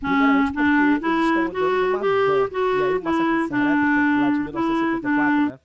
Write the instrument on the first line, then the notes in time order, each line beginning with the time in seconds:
clarinet
0.01 C#4
0.53 D4
1.00 E4
1.51 F#4
1.99 G4
2.50 F#4
3.01 E4
3.49 D4
4.52 E4
5.01 D4